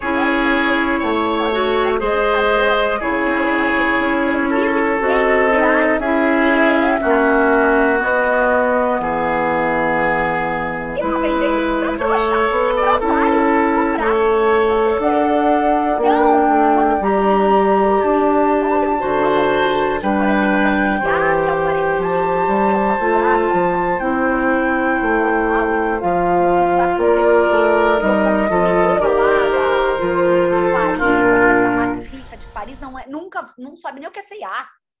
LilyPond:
<<
  \new Staff \with { instrumentName = "flute" } { \time 4/4 \tempo 4 = 60 cis''2 dis''4 cis''4~ | cis''4 dis''4 e''2 | dis''4 e''2.~ | e''2. fis''4 |
g''4 ais''4 a''2 | g''2 a''2 | g''2 f''4 d''4 | dis''4 d''8 c''4. ais'4 | }
  \new Staff \with { instrumentName = "oboe" } { \time 4/4 gis'4 cis''4 c''4 gis'4~ | gis'8 a'4. gis'4 fis'4~ | fis'4 gis'2 b'4 | cis''8. d''16 a'4 cis''4 d''4~ |
d''2. c''4 | b'4 c''2.~ | c''2. ais'4~ | ais'8 a'8 ais'4. a'8 f'4 | }
  \new Staff \with { instrumentName = "clarinet" } { \time 4/4 e'4. fis'8 gis'4 e'4~ | e'4 fis'8 dis'8 e'4 cis'4 | b2. e'4 | a'4 e'4 a'2 |
d'4 g'2 fis'4 | d'4 g'2 f'4 | e'2 f'2 | dis'8 f'8 g'4 f'8. dis'16 d'4 | }
  \new Staff \with { instrumentName = "bassoon" } { \time 4/4 cis'4 a4 gis4 cis4 | cis'4 c'4 cis'4 ais4 | b4 e2 gis4 | a8 b8 cis'4 a4 d'4 |
ais8 a8 g4 d'4 d4 | g4 e4 f8 g8 a8 f8 | c'4 a4 f4 ais8 a8 | g8 f8 dis4 f4 ais,4 | }
>>